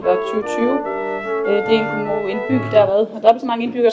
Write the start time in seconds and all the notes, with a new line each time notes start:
0.00 A3 E4 A4 C#5
0.22 G4
0.41 A#3 D4 F4 D5
0.62 A3
0.82 G3 A#4 E5
1.22 A3 C#4 A4
1.44 F5
1.62 D3 D4
1.88 G#4
2.04 A3 A4 E5
2.28 B3
2.48 A2 C#4
2.70 G4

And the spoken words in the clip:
2020. Øh, det er en kommune, en by, der har været der er så mange indbyggere